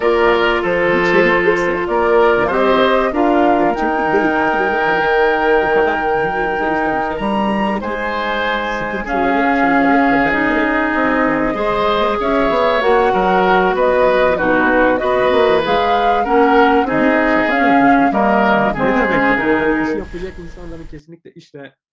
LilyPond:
<<
  \new Staff \with { instrumentName = "flute" } { \time 4/4 \tempo 4 = 96 d''4 c''2 d''4 | dis''4 f''4 g''2~ | g''2.~ g''8 ais''8~ | ais''8 gis''2 f''4.~ |
f''8 dis''2. e''8~ | e''8 fis''4. dis''4 b'4 | dis''4 f''4 fis''4 dis''4 | f''4 dis''4 c''4 ais'4 | }
  \new Staff \with { instrumentName = "oboe" } { \time 4/4 ais'4 a'2 ais'4 | c''4 ais'2.~ | ais'1~ | ais'8 c''2 gis'4.~ |
gis'2~ gis'8 c''4 cis''8~ | cis''4 ais'4 b'4 fis'4 | b'2 ais'4 gis'4~ | gis'4 ais'4 gis'2 | }
  \new Staff \with { instrumentName = "clarinet" } { \time 4/4 f'1 | g'4 f'4 dis'2~ | dis'1~ | dis'2~ dis'8 cis'4.~ |
cis'8 dis'2 gis'4.~ | gis'8 fis'2~ fis'8 dis'4 | fis'4 gis'4 cis'4 dis'4 | cis'4 ais4 c'8 cis'8 dis'4 | }
  \new Staff \with { instrumentName = "bassoon" } { \time 4/4 ais4 f2 ais4 | c'4 d'4 dis'2 | dis2~ dis8 dis'4 g8~ | g8 gis2 cis'4.~ |
cis'4. c'4 gis4 cis'8 | b8 ais8 fis4 b4 b,4 | b8 ais8 gis4 ais4 c'4 | cis'4 g4 gis4 dis4 | }
>>